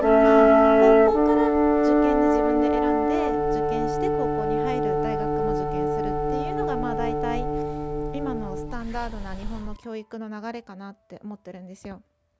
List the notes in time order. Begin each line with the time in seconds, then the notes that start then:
0.00 A3 C#4 A4 E5
1.07 D4 F#5
3.31 D3